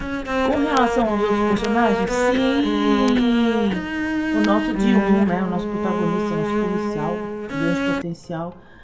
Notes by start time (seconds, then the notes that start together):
0.00 C#4
0.25 C4
0.53 A#3
1.05 G#3
1.57 A#3
2.08 B3
2.37 A#3
2.63 G#3
3.18 A#3
3.73 D#4
4.75 G3
5.27 G#3
7.49 C#4